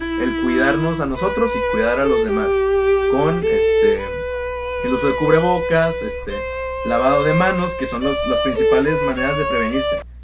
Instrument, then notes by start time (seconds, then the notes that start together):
violin
0.00 E4
1.14 B4
2.02 A4
2.27 G4
3.42 A4
3.97 B4
6.29 C5
8.00 D5
8.55 A4
8.85 B4
9.16 C#5
9.71 D5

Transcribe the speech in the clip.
el cuidarnos a nosotros y cuidar a los demás con este el uso de cubrebocas, este lavado de manos, que son los, las principales maneras de prevenirse.